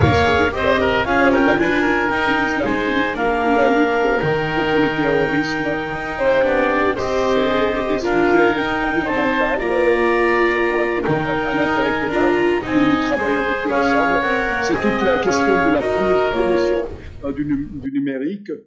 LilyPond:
<<
  \new Staff \with { instrumentName = "clarinet" } { \time 4/4 \tempo 4 = 114 f''4 dis''4 f''8 g''8 gis''4 | g''4 gis''4 f''2 | g''1~ | g''4~ g''16 dis''2 f''8.~ |
f''16 g''4 a''4 ais''4.~ ais''16~ | ais''4 g''4. gis''8 ais''4 | gis''2 f''4 fis''4 | gis''8 fis''8 f''4 dis''4 cis''4 | }
  \new Staff \with { instrumentName = "oboe" } { \time 4/4 cis''4 c''8 ais'8 gis'8 ais'8 b'8 ais'8~ | ais'4 c''4 ais'2~ | ais'2.~ ais'8. c''16~ | c''16 d''4 c''2 ais'8.~ |
ais'4~ ais'16 c''4 d''4.~ d''16~ | d''4 ais'2. | dis''4 c''4 cis''2 | dis''4 cis''4 ais'2 | }
  \new Staff \with { instrumentName = "viola" } { \time 4/4 ais'8 gis'8 g'4 f'2 | dis'2 d'2 | dis'1~ | dis'16 d'4 g'4 gis'8 g'8 f'8.~ |
f'16 dis'2 f'4.~ f'16~ | f'4 dis'2 f'4 | dis'4 gis'2 ais'4 | gis'2 fis'4 f'4 | }
  \new Staff \with { instrumentName = "double bass" } { \time 4/4 ais4 c'4 cis'4 d'4 | dis'4 gis4 ais2 | dis2.~ dis16 dis'8.~ | dis'16 b4 c'2 d'8.~ |
d'16 dis'4 c'4 ais4.~ ais16~ | ais4 dis4 dis'4 d'4 | c'4 gis4 cis'4 c'8 ais8 | c'4 cis'4 dis'4 ais4 | }
>>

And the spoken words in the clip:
des sujets comme euh, la lutte contre l'islam politique, la lutte contre le terrorisme. c'est des sujets environnementaux nous avons un, intérêt commun où nous travaillons beaucoup ensemble. C'est toute la question de la promotion euh, du, numérique